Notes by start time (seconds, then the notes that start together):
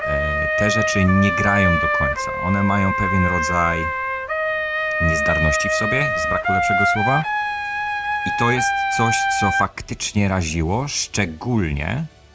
0.00 D#5
1.07 D5
2.16 C5
4.28 D#5
6.44 F5
6.95 G5
7.23 G#5
8.56 G5